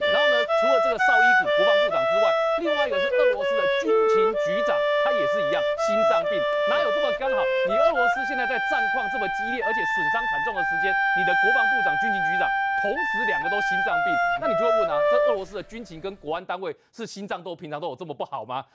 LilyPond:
\new Staff \with { instrumentName = "clarinet" } { \time 4/4 \tempo 4 = 125 d''4 e''4 fis''4 d''4 | e''4. d''8 cis''8 b'8 cis''4 | a'4 d''2. | e''4 d''2 c''4 |
e''8 f''8 g''2. | a''2 g''2~ | g''2. a''4 | g''4 f''4 e''4 d''4 | }